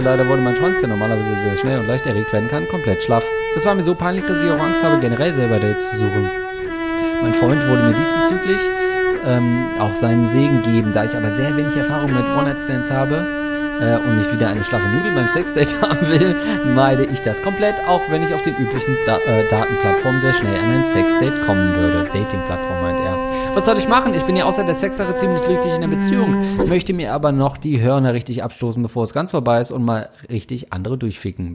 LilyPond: \new Staff \with { instrumentName = "cello" } { \time 4/4 \tempo 4 = 72 fis'4 g'4 a'2~ | a'4 d'8 e'8 fis'2 | e'4 d'8 e'8 fis'4 e'4~ | e'4 d'4. cis'8 d'4~ |
d'4. f'4 d'4.~ | d'8 g'2 a'4 g'8 | f'8 e'4 d'4 c'4.~ | c'2 b4 g4 | }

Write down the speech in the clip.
Leider wurde mein Schwanz, der normalerweise sehr schnell und leicht erregt werden kann, komplett schlaff. Das war mir so peinlich, dass ich auch Angst habe, generell selber Dates zu suchen. Mein Freund wurde mir diesbezüglich ähm, auch seinen Segen geben, da ich aber sehr wenig Erfahrung mit One-Night-Stands habe äh, und nicht wieder eine schlaffe Nudel beim Sexdate haben will, meide ich das komplett, auch wenn ich auf den üblichen da äh, Datenplattformen sehr schnell an ein Sexdate kommen würde. Dating-Plattform meint er. Was soll ich machen? Ich bin ja außer der Sexsache ziemlich glücklich in der Beziehung, möchte mir aber noch die Hörner richtig abstoßen, bevor es ganz vorbei ist und mal richtig andere durchficken.